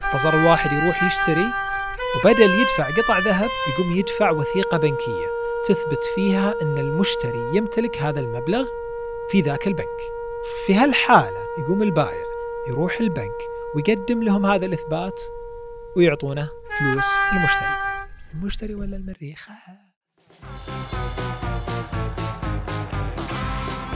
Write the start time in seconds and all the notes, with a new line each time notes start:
0.01 G4
1.97 B4
2.26 C5
2.82 D5
3.41 C5
3.96 A#4
16.69 G#4
16.96 G4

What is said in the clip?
فصار الواحد يروح يشتري وبدل يدفع قطع ذهب يقوم يدفع وثيقة بنكية. تثبت فيها أن المشتري يمتلك هذا المبلغ في ذاك البنك. في هالحالة يقوم البائع يروح البنك ويقدم لهم هذا الإثبات ويعطونه فلوس المشتري المشتري ولا المريخ